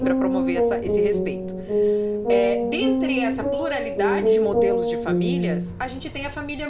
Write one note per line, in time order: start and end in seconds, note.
0.00 0.55 C4
0.55 0.83 A#3
0.86 1.12 G#3
1.12 1.68 F#3
1.68 2.24 G#3
2.24 2.80 A#3
2.80 3.37 C4
3.41 3.96 C#4
3.96 4.22 G3
4.22 4.50 A3
4.53 5.06 A#3
5.06 5.63 F3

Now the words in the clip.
para promover essa, esse respeito. É, dentre essa pluralidade de modelos de famílias, a gente tem a família